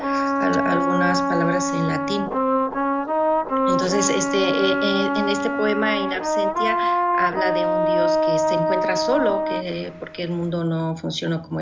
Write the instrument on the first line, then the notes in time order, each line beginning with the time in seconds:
trombone
0.00 C#4
2.32 C4
2.73 C#4
3.07 D#4
3.48 C4
3.87 C#4
6.19 D#4
6.55 F4
7.35 D#4